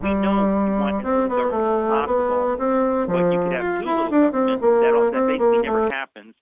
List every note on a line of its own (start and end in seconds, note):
0.02 1.03 G3
1.03 1.28 C4
1.28 1.50 B3
1.50 2.02 A3
2.06 2.57 B3
2.58 3.07 C4
3.07 3.58 F3
3.58 3.83 F4
3.85 4.10 E4
4.10 4.31 D4
4.31 4.57 C4
4.61 5.12 A#3
5.12 5.38 C4
5.38 5.63 A#3
5.65 5.90 A3